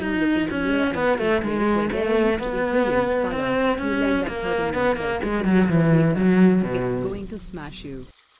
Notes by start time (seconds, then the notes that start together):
0.00 D#4
0.50 C#4
0.94 B3
1.18 A3
1.42 G#3
1.92 A3
2.39 B3
3.31 C4
3.78 C#4
4.27 A#3
4.74 B3
4.96 A#3
5.23 G#3
5.44 F#3
5.68 E3
6.15 F#3
6.62 B2